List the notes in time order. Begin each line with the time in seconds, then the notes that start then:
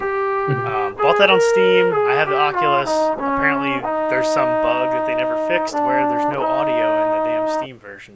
0.00 G4
0.98 G#4
1.28 A#4
1.91 G#4
2.25 G4
2.53 F4
2.85 D#4
3.19 C#4
3.84 D#4
5.72 D4
6.41 D#4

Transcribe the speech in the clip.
Mhm. Um, bought that on Steam. I have the Oculus. Apparently, there's some bug that they never fixed where there's no audio in the damn Steam version.